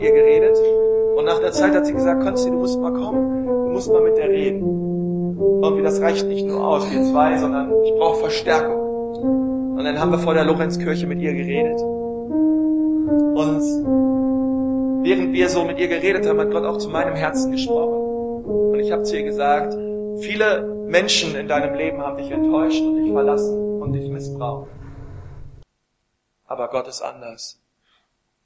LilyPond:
\new Staff \with { instrumentName = "tuba" } { \time 4/4 \tempo 4 = 78 a2 d'8 c'8 b4 | c'8 b8 a8 g8 f4 g4~ | g4 c'4 a4 ais4 | c'4 f2 ais4 |
dis'4 d'4 c'2 | cis'4 gis4 cis'8 c'8 ais4 | gis1 | cis'4 dis'4 gis4 cis4 | }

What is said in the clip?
ihr geredet. Und nach der Zeit hat sie gesagt, Konsti, du musst mal kommen, du musst mal mit der reden. Irgendwie, das reicht nicht nur aus, wir zwei, sondern ich brauche Verstärkung. Und dann haben wir vor der Lorenzkirche mit ihr geredet. Und während wir so mit ihr geredet haben, hat Gott auch zu meinem Herzen gesprochen. Und ich habe zu ihr gesagt, viele Menschen in deinem Leben haben dich enttäuscht und dich verlassen und dich missbraucht. Aber Gott ist anders.